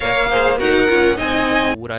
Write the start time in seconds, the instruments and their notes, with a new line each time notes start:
0.00 cello A#3, viola A#4, violin C#5 F5
0.30 viola G#4, violin C5
0.58 cello D#4, viola F#4, violin A#4 F#5
0.88 cello C#4, viola F4
1.15 cello C4, viola D#4, violin D#5 G#5